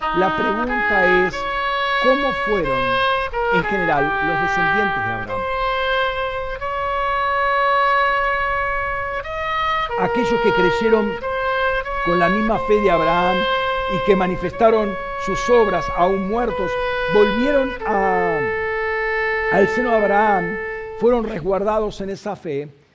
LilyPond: \new Staff \with { instrumentName = "oboe" } { \time 4/4 \tempo 4 = 91 dis'4 gis'4 cis''2 | c''4 ais'8 gis'8 g'2 | c''2 cis''2~ | cis''2 dis''4 ais'4~ |
ais'4 c''4 cis''4 c''4~ | c''2 cis''2~ | cis''4 b'2 a'4~ | a'1 | }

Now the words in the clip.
La pregunta es, ¿cómo fueron en general los descendientes de Abraham? Aquellos que creyeron con la misma fe de Abraham y que manifestaron sus obras aún muertos, volvieron al seno de Abraham, fueron resguardados en esa fe.